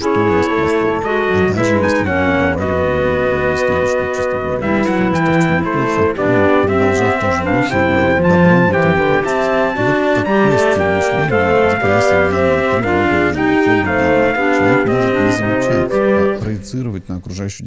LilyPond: <<
  \new Staff \with { instrumentName = "trumpet" } { \time 4/4 \tempo 4 = 117 cis''2 dis''4 e''8 gis''8 | fis''4 dis''2.~ | dis''4 e''8 fis''8 g''4 c''4 | d''4 e''4. f''8 g''4 |
a''4 g''4 a''2 | ais''8 a''8 g''4 f''2 | e''4 f''4 g''4 f''4~ | f''4 dis''2 d''4 | }
  \new Staff \with { instrumentName = "horn" } { \time 4/4 gis'4 a'2 b'4 | cis''4 b'2.~ | b'2. a'4 | g'2 c''8 b'8 c''4~ |
c''4. b'8 e''4 d''4~ | d''2 c''4 d''4 | c''4 ais'8 gis'8 g'4 c''4 | g'2 c''4 b'4 | }
  \new Staff \with { instrumentName = "clarinet" } { \time 4/4 e'2 fis'4 e'8 dis'8 | cis'4 fis'2.~ | fis'4 e'2. | d'4 c'8 b8 c'8 d'8 e'4 |
f'4 g'2 fis'4 | g'2 a'4 g'4~ | g'4 f'4 dis'2 | d'4 c'8 d'8 dis'8 f'8 g'4 | }
  \new Staff \with { instrumentName = "cello" } { \time 4/4 cis'8 b8 a4 gis8 fis8 gis4 | ais4 b2.~ | b4 g8 fis8 e4 a4 | b4 c'2 c4 |
f4 e8 d8 c'4 d'4 | g8 a8 ais4 a4 b4 | c'4 d'4 dis'4 a4 | b4 c'4 c4 g4 | }
>>